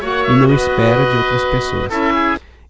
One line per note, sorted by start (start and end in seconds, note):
0.00 0.48 A#3
0.00 1.89 F#4
0.00 0.47 C#5
0.00 0.23 F#5
0.23 0.47 E5
0.48 1.90 B3
0.48 1.89 B4
0.48 1.89 D#5
1.89 2.37 C#4
1.89 2.37 E4
1.89 2.12 A4
1.89 2.37 E5
2.14 2.37 G#4